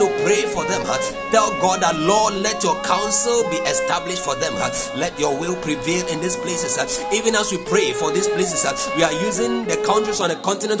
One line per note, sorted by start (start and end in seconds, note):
0.00 0.55 G#4
0.55 0.83 A#4
0.84 1.12 C5
1.13 1.68 C#5
1.68 2.25 D#5
2.28 3.37 C#5
3.37 3.94 C5
3.94 5.07 C#5
5.11 7.65 B4
7.65 7.92 A4
7.92 8.49 G#4
8.50 9.07 C#5
9.07 9.35 B4
9.35 9.63 F#4
9.64 10.18 G#4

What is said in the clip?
to pray for them. Uh, tell God that Lord, let your counsel be established for them. Uh, let your will prevail in these places. Even as we pray for these places, we are using the countries on the continent